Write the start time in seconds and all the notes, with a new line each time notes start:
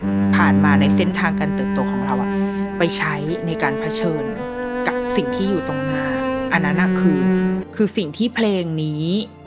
0.01 G2
1.09 G3
3.28 A3
4.36 B3
5.44 C4
6.52 F#3